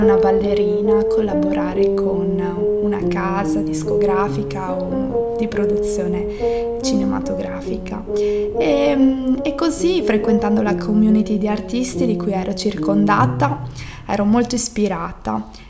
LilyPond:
\new Staff \with { instrumentName = "tuba" } { \time 4/4 \tempo 4 = 141 a4 gis4 a4 d'4 | g2 gis4 f4 | dis4 gis4 cis4 cis'8 c'8 | ais4 gis2 ais4 |
c'4 cis'4 fis4 gis4 | ais4 c'4 cis'4 fis8 gis8 | ais4 f4 fis2 | f4 fis4 dis4 b,4 | }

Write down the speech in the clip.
una ballerina, collaborare con una casa discografica o di produzione cinematografica. E, e, così, frequentando la community di artisti di cui ero circondata, ero molto ispirata.